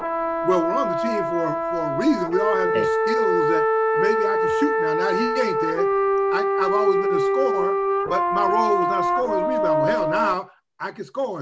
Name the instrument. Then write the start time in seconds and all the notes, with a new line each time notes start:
trombone
0.00 E4
2.31 A4
5.76 G4
8.08 F4
9.24 D#4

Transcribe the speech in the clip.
Well, we're on the team for for a reason. We all have these skills that maybe I can shoot now. Now he ain't there. I, I've always been a scorer, but my role was not scoring, was rebound. Well, hell, now I can score.